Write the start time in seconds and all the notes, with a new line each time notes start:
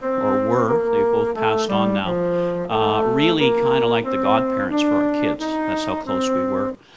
0.01 C4
0.67 A#3
1.34 A3
1.67 G3
2.04 F3
2.68 A3
3.38 A#3
4.03 C4
4.69 D4
5.39 D#4
6.05 C4